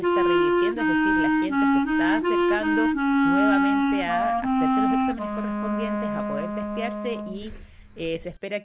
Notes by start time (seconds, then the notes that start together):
0.00 F4
0.75 D#4
1.48 C#4
1.84 D#4
2.21 F4
2.59 D#4
2.94 C#4
4.05 A#3
4.42 C4
5.16 G#3